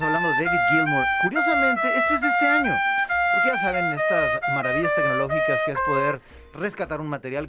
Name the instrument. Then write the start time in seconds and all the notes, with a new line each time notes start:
trumpet
0.00 A5
0.44 F5
0.85 G5
1.34 F5
1.76 E5
2.21 F5
2.64 G5
3.08 F5
3.53 G5
3.73 F5
3.96 D#5
4.41 F5
4.62 D#5
4.82 D5
5.29 D#5
5.75 C5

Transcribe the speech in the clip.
hablando de David Gilmour. Curiosamente, esto es de este año. Porque ya saben, estas maravillas tecnológicas que es poder rescatar un material